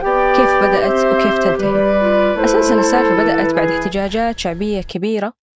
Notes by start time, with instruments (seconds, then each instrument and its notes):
0.00 bassoon B3, clarinet G4, oboe D5, flute G5
0.79 oboe C5, flute E5
0.85 bassoon C4
1.58 bassoon G3, oboe B4, flute D5
2.00 clarinet F4
2.34 bassoon A3, clarinet E4, flute C5
2.76 oboe A4
3.14 bassoon E3, flute B4
3.54 oboe G#4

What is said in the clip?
كيف بدأت وكيف تنتهي؟ أساسا السالفة بدأت بعد احتجاجات شعبية كبيرة